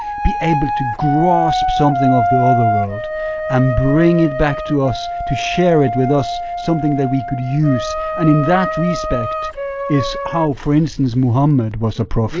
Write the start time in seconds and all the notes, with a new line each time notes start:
0.00 G#5
0.97 F#5
1.91 F5
2.87 D#5
4.77 F5
7.62 D#5
9.55 C#5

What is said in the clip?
be able to grasp something of the other world and bring it back to us, to share it with us, something that we could use. And in that respect, is how, for instance, Muhammad was a prophet.